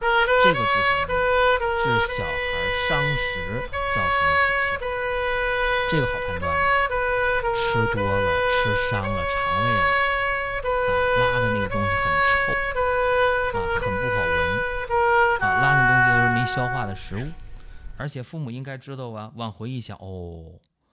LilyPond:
\new Staff \with { instrumentName = "oboe" } { \time 4/4 \tempo 4 = 113 ais'8 b'8 cis''4 b'4 ais'4 | b'2. cis''4~ | cis''4 b'2. | cis''4 b'4 ais'4 b'4~ |
b'4 cis''2. | b'2 cis''2 | b'4. ais'8 b'2 | ais'4 fis'2. | }